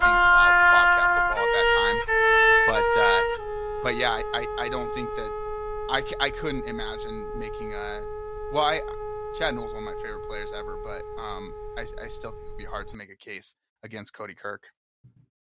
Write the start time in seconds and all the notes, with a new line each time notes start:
0.00 F4
1.35 A#4
2.07 A4
2.73 A#4
3.37 G#4